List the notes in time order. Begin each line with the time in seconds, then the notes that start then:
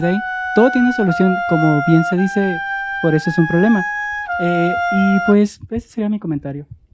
0.00 F#5
1.07 F5
2.16 G5
3.23 G#5
4.27 F5